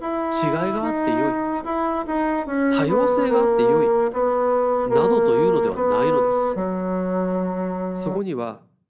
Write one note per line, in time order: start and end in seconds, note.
0.00 0.81 E4
0.81 1.64 D#4
1.64 2.05 E4
2.07 2.46 D#4
2.46 2.87 C#4
2.88 3.28 B3
3.28 4.11 A#3
4.12 4.89 B3
4.89 5.71 A#3
5.75 6.55 B3
6.55 8.19 F#3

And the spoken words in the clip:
違いがあってよい多様性があってよいなどというのではないのです。そこには